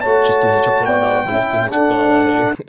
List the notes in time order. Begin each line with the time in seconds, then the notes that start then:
0.00 A3 F#4 C#5 A5
0.85 B3 D5 G5
1.26 C#4 E4 E5
1.69 D4 A4 F#5